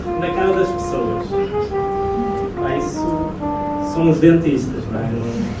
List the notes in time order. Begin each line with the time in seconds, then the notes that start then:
0.00 F4
1.27 G4
1.48 G#4
1.67 G4
2.51 F4
2.91 D#4
3.36 D4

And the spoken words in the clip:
na cara das pessoas. Pá, isso são os dentistas, não é? Não,